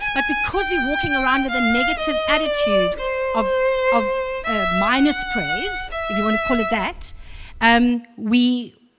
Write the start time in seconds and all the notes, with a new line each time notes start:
0.00 G#5
0.53 G5
1.48 F5
1.97 D#5
2.45 D5
2.98 C5
4.44 E5
4.91 F#5
5.91 E5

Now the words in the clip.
But because we're walking around with a negative attitude of, of uh, minus praise, if you want to call it that, um, we,